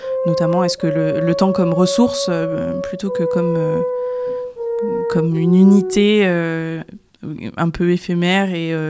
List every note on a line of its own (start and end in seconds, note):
0.00 0.76 C5
0.78 3.05 C#5
3.05 4.56 B4
4.56 5.31 A#4
5.31 6.07 F#4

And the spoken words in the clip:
notamment est-ce que le, le temps comme ressource euh, plutôt que comme, comme une unité un peu éphémère et,